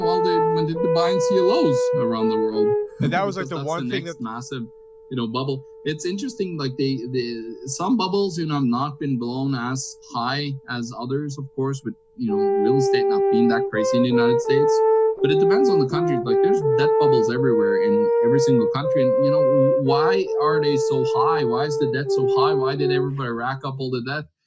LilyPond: \new Staff \with { instrumentName = "horn" } { \time 4/4 \tempo 4 = 83 a'4 b'2 a'8 gis'8 | a'1~ | a'1~ | a'1~ |
a'4 g'2 c''8 ais'8 | a'4 g'4 f'8 g'8 a'4 | ais'2 c''4. ais'8 | a'2~ a'8 g'4 fis'8 | }